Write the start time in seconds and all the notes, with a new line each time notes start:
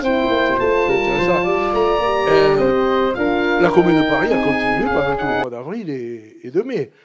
0.00 C4 E4 C5 G5
0.29 A#3
0.58 A3 F4 A5
0.86 G3 A#4
1.17 F3 C5
1.43 G3 D5
1.73 A3 A#5
1.99 A#3 G4
2.29 G3
2.57 C4 C5 D#5
3.14 D4 F4 A#4 F5
3.71 D#4 G5
4.28 C4 G#4 G#5
4.85 C#4 F5
5.18 D#4 F#5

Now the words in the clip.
C'est très, intéressant. la commune de Paris a continué pendant tout le mois d'avril et de mai.